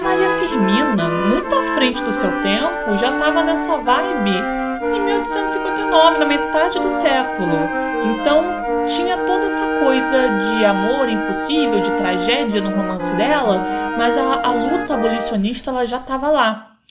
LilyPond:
<<
  \new Staff \with { instrumentName = "flute" } { \time 4/4 \tempo 4 = 125 b'4 c''4 d''4 c''4 | b'4 a'2. | f''2. g''4~ | g''2 f''4 g''4~ |
g''4 f''2 g''4~ | g''1 | f''2 dis''4 gis''4 | fis''4 f''2 dis''4 | }
  \new Staff \with { instrumentName = "oboe" } { \time 4/4 gis'4 a'4 b'4 a'4 | g'2 fis'2 | g'2 ais'2~ | ais'1 |
c''2 ais'2~ | ais'1~ | ais'2. b'4 | ais'2~ ais'8 gis'8 g'4 | }
  \new Staff \with { instrumentName = "clarinet" } { \time 4/4 e'2 f'4 e'4 | d'1~ | d'4 c'4 d'4 dis'4~ | dis'2 ais4 dis'4~ |
dis'2 d'4 dis'4~ | dis'1 | d'2 dis'4 d'4 | dis'2 d'4 ais4 | }
  \new Staff \with { instrumentName = "bassoon" } { \time 4/4 e4 a4 gis4 a4 | b8 c'8 d'2. | b4 c'4 ais4 dis'4 | dis2 d'4 dis'8 d'8 |
c'8 ais8 gis4 ais4 dis4~ | dis2. dis'4 | ais2 gis8 fis8 f4 | fis8 gis8 ais4 ais,4 dis4 | }
>>